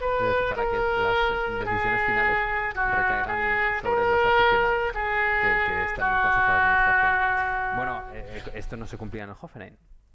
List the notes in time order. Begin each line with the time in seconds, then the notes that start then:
0.00 B4
0.56 A#4
1.65 G#4
2.75 F#4
3.27 G#4
3.84 A#4
4.94 G#4
5.99 F#4